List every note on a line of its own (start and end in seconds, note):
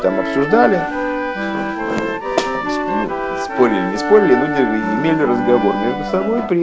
0.00 0.48 C#4
0.00 0.47 E4
0.00 0.89 A4
0.00 0.43 E5
0.47 0.92 D4
0.47 1.35 D4
0.47 0.90 F#5
0.90 1.34 B3
0.90 1.76 B4
0.90 1.98 G5
1.34 1.74 G3
1.34 2.20 E4
1.74 2.17 A3
1.74 2.20 C5
2.02 2.19 A5
2.19 2.43 B3
2.19 2.61 G4
2.19 2.85 D5
2.19 2.63 A#5
2.43 2.62 C4
2.61 3.05 D4
2.61 3.04 F#4
2.61 3.07 A5
2.87 3.07 C5
3.06 3.48 E4
3.06 3.49 G4
3.06 3.48 B4
3.06 3.91 G5
3.48 3.91 C#4
3.48 3.94 E4
3.48 5.18 A4
3.91 4.78 D4
3.91 6.10 D4
3.91 4.78 F#5
4.79 5.20 F#3
4.79 5.22 A5
5.18 6.49 G3
5.18 6.47 B4
5.25 5.89 G5
5.89 6.08 F#5
6.08 6.29 C#4
6.08 6.50 E5
6.29 6.50 B3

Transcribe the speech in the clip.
там обсуждали, э, там, ну, спорили, не спорили, но имели разговор между собой при